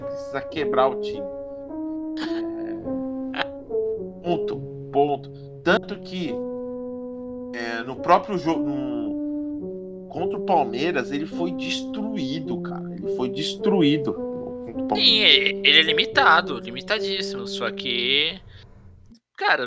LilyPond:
\new Staff \with { instrumentName = "tuba" } { \time 4/4 \tempo 4 = 106 cis'4 gis4 cis'4 dis'4 | e'4 c'4 cis'8 a8 fis8 gis8 | cis2 fis4 b4~ | b2 cis'4 d'4~ |
d'4 fis4 g2 | c'2 f4 g4 | a4 b4 c'4 g4 | a8 g8 fis4 g2 | }